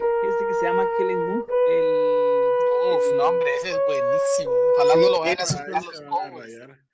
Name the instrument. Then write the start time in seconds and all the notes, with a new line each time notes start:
horn
0.00 A#4
1.48 B4
3.69 C#5
4.45 B4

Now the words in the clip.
Este que se llama Kellen Moore, el... Uf, el- no, hombre, ese es buenísimo. Ojalá no lo vayan a soltar los Cowboys.